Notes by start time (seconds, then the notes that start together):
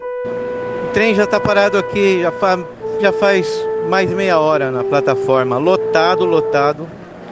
0.00 B4
2.80 A4
4.50 G4
5.61 A4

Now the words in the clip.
O trem já está parado aqui, já, já faz mais meia hora na plataforma, lotado, lotado.